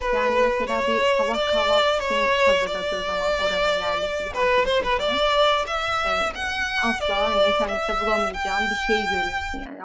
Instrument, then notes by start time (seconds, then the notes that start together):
violin
0.00 B4
0.66 C#5
1.33 D5
1.99 C#5
2.66 D5
4.33 B4
4.65 C5
4.83 B4
4.98 D5
5.66 E5
6.34 F#5
7.00 D5
7.68 E5
8.33 G5